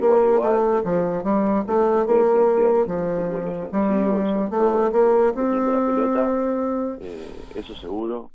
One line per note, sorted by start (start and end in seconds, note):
0.00 0.41 A#3
0.41 0.82 A3
0.84 1.23 F3
1.23 1.64 G3
1.67 2.06 A3
2.06 2.86 A#3
2.86 3.68 F3
3.72 4.50 G3
4.50 4.91 A3
4.92 5.33 A#3
5.34 6.99 C4